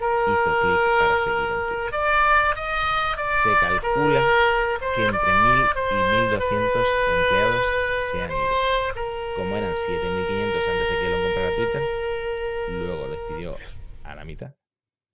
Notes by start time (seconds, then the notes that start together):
0.00 A#4
1.91 D5
2.55 D#5
3.17 D5
3.82 A#4
4.80 C5
5.12 D5
5.75 C5
6.39 B4
8.28 C5
8.95 A#4